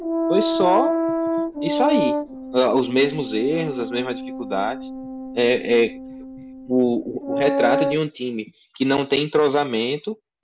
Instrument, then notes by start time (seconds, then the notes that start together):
horn
0.00 E4
1.54 D4
2.27 C4
7.20 C#4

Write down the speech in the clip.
foi só isso aí. Uh, os mesmos erros, as mesmas dificuldades. É, é o, o, o, retrato de um time que não tem entrosamento